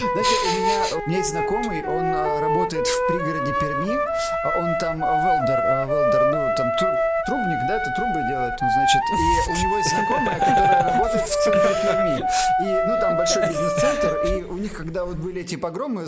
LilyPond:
\new Staff \with { instrumentName = "flute" } { \time 4/4 \tempo 4 = 133 b'4 a'4 gis'2 | fis'4 a'4 b'4 cis''4~ | cis''8 d''8 e''2 fis''4 | e''4 d''4 e''2 |
fis''2. g''4 | ais''4 a''2 g''4 | fis''8 e''8 d''4 e''4 fis''4 | e''2 d''2 | }